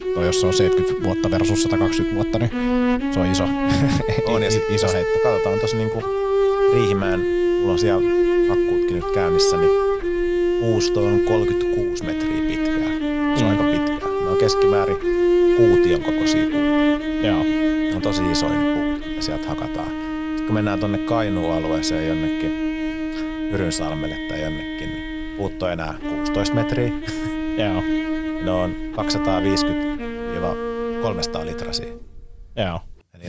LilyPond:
\new Staff \with { instrumentName = "viola" } { \time 4/4 \tempo 4 = 60 fis'4 e'4. b8 cis'4 | a'2 g'4 f'4~ | f'4 g'4 f'2 | dis'4 d'4 g'4 f'4 |
dis'8 d'8 dis'4 d'4 dis'4~ | dis'1~ | dis'2 d'4 dis'4~ | dis'4 d'4 ais2 | }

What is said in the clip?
Toi jos se on 70 vuotta versus 120 vuotta, niin se on iso, on, ja iso heitto. Katsotaan tuossa niin kuin Riihimään, mulla on siellä hakkuutkin nyt käynnissä, niin puusto on 36 metriä pitkää. Se on mm. aika pitkää. Ne on keskimäärin kuution kokoisia puita. Joo. Ne on tosi isoja ne puut, mitä sieltä hakataan. Sitten kun mennään tuonne Kainuun-alueeseen jonnekin Hyrynsalmelle tai jonnekin, niin puut on enää 16 metriä. Joo. ja ne on 250-300 litrasia. Joo. Eli